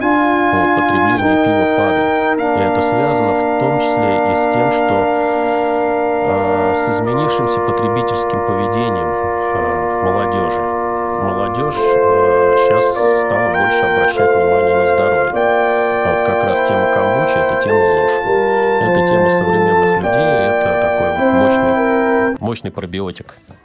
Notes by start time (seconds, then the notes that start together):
0.00 D4 F4 G#5
1.18 D#4 A#4 G5
2.36 A#3 D4 F5
7.04 D5
7.11 F4
11.76 A3 C5
12.95 A#3 A#4 D5
13.53 G5
14.12 A3 C5 F5
15.32 A#3 D5 G5
16.47 E4 C5
17.64 A3 F4 A5
18.25 G3 A#4
18.83 F3 C5
19.42 A4
20.02 A#3 D5 G5
21.14 C4 E4 C5
21.76 A#4